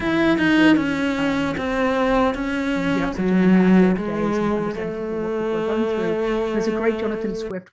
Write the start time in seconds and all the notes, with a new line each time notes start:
0.00 E4
0.38 D#4
0.76 C#4
1.57 C4
2.34 C#4
3.17 F#3
3.96 G#3
4.74 A3